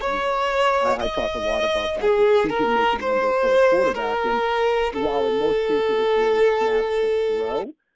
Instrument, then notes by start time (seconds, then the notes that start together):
violin
0.00 C#5
1.00 D#5
2.01 G#4
2.49 A#4
3.00 C5
3.94 A#4
4.93 A4